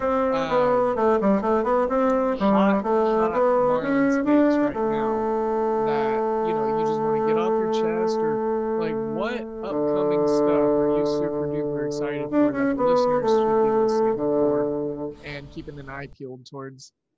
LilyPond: \new Staff \with { instrumentName = "bassoon" } { \time 4/4 \tempo 4 = 127 c'4 b4 a8 g8 a8 b8 | c'4 g4 a4 b4 | cis'4 d'4 a2~ | a1~ |
a1~ | a8 d2.~ d8~ | d2 d'8 cis'8 b4 | a2 d2 | }